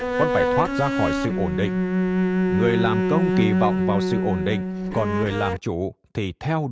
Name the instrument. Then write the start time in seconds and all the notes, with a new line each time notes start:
cello
0.00 B3
0.66 C#4
1.28 F#3
4.94 G#3
5.27 A#3